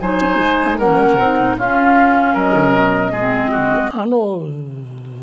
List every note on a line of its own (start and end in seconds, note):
0.00 0.38 F#3
0.00 0.79 D#4
0.00 0.78 C5
0.00 0.78 G#5
0.38 0.77 G#3
0.78 1.17 A#3
0.78 1.20 C#4
0.78 1.56 A#4
0.78 1.56 F#5
1.18 1.56 C4
1.18 1.59 D#4
1.56 2.34 C#4
1.56 3.16 C#4
1.56 2.34 F4
1.56 2.37 F5
2.34 3.12 F#3
2.34 3.11 A#4
2.34 3.91 D#5
3.11 3.90 G#3
3.11 3.91 C4
3.11 3.50 G#4
3.51 3.90 F#4